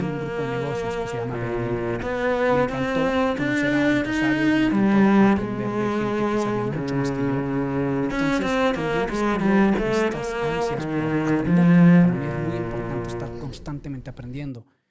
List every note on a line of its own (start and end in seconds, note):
0.00 1.32 A#3
1.32 2.00 A#2
2.02 2.69 B3
2.69 3.36 C4
3.37 4.04 D4
4.04 4.71 D#4
4.71 5.37 G3
5.37 6.71 G#3
6.75 8.10 C#3
8.10 8.41 C#4
8.41 8.74 C4
8.74 9.08 A#3
9.09 9.39 G#3
9.39 9.73 G3
9.78 10.12 A3
10.12 10.77 A#3
10.77 11.45 D#3
11.45 12.12 F3
12.12 13.47 A#2